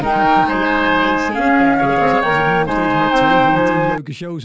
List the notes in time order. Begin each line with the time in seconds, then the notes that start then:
0.00 D#4 A#4 G5
0.47 G#3 C5 G#5
1.32 C#4 G#4 F5
1.78 G#4 C#5
1.99 C4
2.21 A#3 A#4 G5
2.65 G#3 D#4 C5 G#5
3.11 C4 G5
3.52 F3 G#5